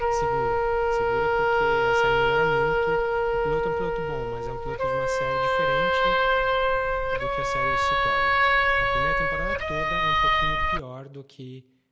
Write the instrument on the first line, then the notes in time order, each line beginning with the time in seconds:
oboe
0.00 A#4
4.79 C5
7.18 C#5
9.59 D#5